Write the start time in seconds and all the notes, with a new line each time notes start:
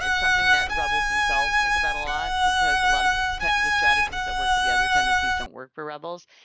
0.00 F#5
0.69 G#5
2.07 F#5
3.39 G#5
4.12 F#5